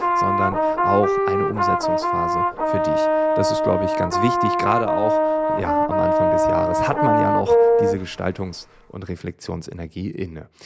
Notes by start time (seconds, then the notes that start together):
0.00 F4
0.54 D#4
0.76 F4
1.02 G4
1.58 F4
1.81 D#4
2.02 F4
2.59 D#4
4.10 F4
4.85 D#4
5.65 D4
5.89 D#4
6.95 D4
7.45 A#3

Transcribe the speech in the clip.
sondern auch eine Umsetzungsphase für dich. Das ist glaube ich ganz wichtig, gerade auch ja, am Anfang des Jahres hat man ja noch diese Gestaltungs- und Reflexionsenergie inne.